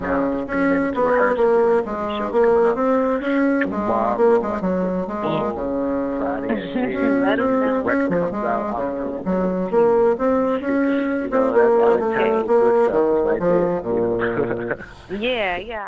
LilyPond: \new Staff \with { instrumentName = "bassoon" } { \time 4/4 \tempo 4 = 130 cis4 cis'4 b4 ais4 | gis4 ais4 c'4 cis'4 | gis4 ais8 gis8 fis4 gis4 | cis2. cis'4 |
c'4 cis'8 f8 gis4 cis4 | fis4 ais4 c'4 cis'4~ | cis'8 c'8 ais4 a4 ais4 | dis4 f4 ais,2 | }